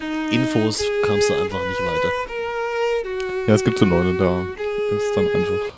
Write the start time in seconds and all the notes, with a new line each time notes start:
0.00 D#4
0.77 G#4
1.50 B4
2.28 A#4
3.04 F#4
4.57 G#4